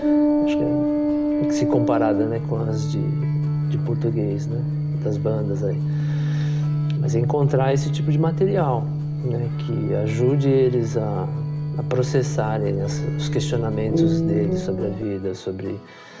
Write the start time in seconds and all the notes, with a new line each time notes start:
0.00 D4
2.22 D3
13.91 E3
14.46 F#3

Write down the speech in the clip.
Acho que é, se comparada, né, com as de, de português, né? Das bandas aí mas é encontrar esse tipo de material, né, que ajude eles a, a processarem as- os questionamentos deles sobre a vida, sobre